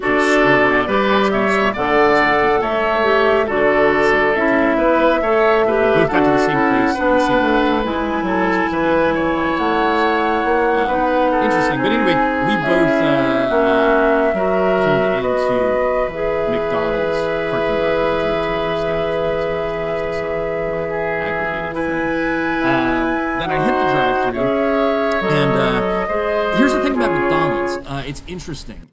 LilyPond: <<
  \new Staff \with { instrumentName = "flute" } { \time 4/4 \tempo 4 = 69 d''4. e''8 fis''4 e''4 | d''4 e''2 fis''4~ | fis''4 gis''2 fis''4~ | fis''4. gis''4 e''4.~ |
e''4. dis''4 e''4.~ | e''1~ | e''4 gis''2 fis''4 | e''4 dis''2 cis''4 | }
  \new Staff \with { instrumentName = "oboe" } { \time 4/4 a'4 b'8 cis''8 d''4 cis''4 | a'4. b'8 cis''8 b'8 a'4 | b'4. a'8 b'8 cis''4.~ | cis''8 b'8 a'8 gis'2 fis'8~ |
fis'8 ais'4 b'2~ b'8~ | b'1 | gis'4 b'2 c''4 | cis''2 c''4 gis'4 | }
  \new Staff \with { instrumentName = "clarinet" } { \time 4/4 fis'4 g'4 a'4. g'8 | fis'4 e'4 a'8 g'8 fis'8 e'8 | d'4 e'2.~ | e'8 dis'2 e'4 cis'8~ |
cis'8 fis'2 gis'4.~ | gis'1~ | gis'4 e'2 fis'4 | gis'4 a'4 gis'8 fis'8 f'4 | }
  \new Staff \with { instrumentName = "bassoon" } { \time 4/4 d'4 g4 d4 a4 | d4 cis'8 b8 a4 d'8 cis'8 | b8 a8 gis8 fis8 e4 a4 | ais8 b4 c'4 cis'4 ais8~ |
ais8 fis4 b4 e4.~ | e1~ | e2 e'4 dis'4 | cis'4 fis4 gis4 cis4 | }
>>